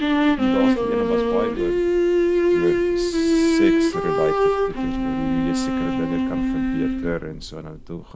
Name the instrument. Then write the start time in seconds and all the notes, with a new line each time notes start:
viola
0.00 D4
0.37 C4
0.75 A#3
1.56 F4
3.12 E4
3.92 G4
4.74 C4